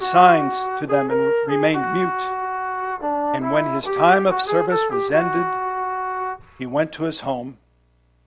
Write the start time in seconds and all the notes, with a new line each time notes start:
0.00 F#4
0.88 G#4
1.09 A#4
1.48 G#4
1.74 F#4
3.01 D4
3.40 E4
3.85 G4
4.30 F#4
4.47 G#4
4.70 A4
4.91 G4
5.12 F#4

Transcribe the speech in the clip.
signs to them and remained mute. And when his time of service was ended, he went to his home.